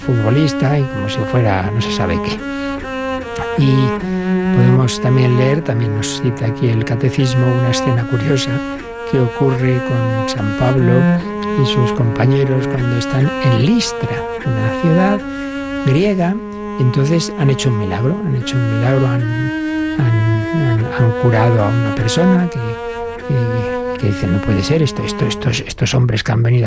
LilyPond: \new Staff \with { instrumentName = "cello" } { \time 4/4 \tempo 4 = 75 cis'4 c'4 gis4 cis'8 c'8 | ais8 gis8 fis4 gis4 cis4~ | cis4 c'4 cis'4 ais4 | c'4 cis'8 f8 gis4 cis4 |
cis'8 c'8 ais4 c'4 cis'4 | gis2. cis'4 | dis'4 e'4 b4 cis'8 b8 | ais4 b4 cis'4 gis4 | }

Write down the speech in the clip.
futbolista y como si fuera no se sabe qué. Y podemos también leer, también nos cita aquí el catecismo, una escena curiosa que ocurre con San Pablo y sus compañeros cuando están en Listra, una ciudad griega. Entonces han hecho un milagro, han hecho un milagro, han, han, han, curado a una persona que, que dicen, no puede ser, esto, esto, estos, estos hombres que han venido